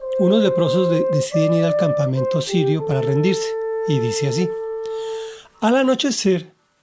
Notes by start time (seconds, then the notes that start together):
0.00 C5
1.30 D5
2.13 C5
2.47 G4
2.78 A4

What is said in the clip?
unos leprosos deciden ir al campamento sirio para rendirse, y dice así. Al anochecer